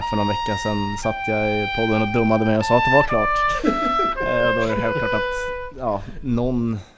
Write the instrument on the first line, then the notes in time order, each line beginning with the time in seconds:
oboe
0.00 A#5
1.03 G5
2.60 A5
3.08 D5
3.63 E5
4.15 C5
4.68 B4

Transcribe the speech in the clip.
för någon vecka sedan satt jag i podden och dummade mig och sa att det var klart. Eh, och då är det självklart att ja, någon